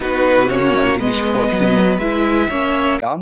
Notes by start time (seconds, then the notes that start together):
0.00 B3 D#4 F#4 B4
0.49 A#3 C#4 C#5
0.98 G#3 B3 B4 D#5
1.51 F#3
1.98 G#3 E4 E5
2.49 A#3 C#4 C#5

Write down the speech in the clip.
ähm, an dem ich vor vielen Jahren